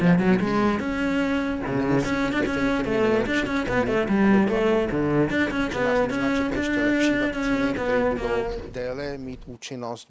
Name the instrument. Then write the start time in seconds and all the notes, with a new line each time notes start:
cello
0.00 F3
0.18 F#3
0.40 G#3
0.79 C#4
1.66 C#3
2.04 C#4
2.32 D4
2.46 C#4
2.84 A3
3.26 D4
3.46 C#4
3.68 B3
3.87 A3
4.08 G3
4.48 A3
4.91 D3
5.29 D4
5.50 C#4
5.72 B3
6.10 C#4
6.55 D4
7.33 C#4
7.77 B3
8.16 A#3